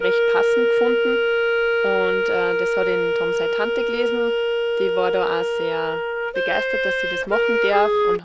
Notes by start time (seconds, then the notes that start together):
0.00 A#4
6.33 C5
7.30 A#4
7.71 G#4